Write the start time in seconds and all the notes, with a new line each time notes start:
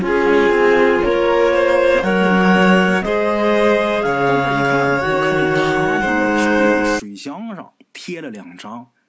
0.00 C#4 F4 G#5
0.06 G#4
0.50 C4
1.02 A#3 A#4 C#5
1.54 C5
2.02 F#3 A#4 C#5 F#5
3.02 G#3 G#4 C5 D#5
4.02 C#3 C#5 F5
4.99 D#3 F#4 F#5
6.00 G#3 D#4 C5